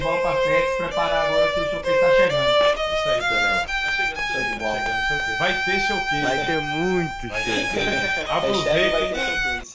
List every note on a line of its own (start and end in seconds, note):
0.00 0.91 C5
0.91 1.83 D5
1.83 2.29 C5
2.29 2.75 D5
2.76 3.20 D#5
3.20 3.65 F5
3.67 4.13 G5
4.15 4.59 G#5
4.59 7.33 G5
7.33 7.78 G#5
7.78 8.24 G5
8.25 9.14 D#5
9.14 9.60 F#5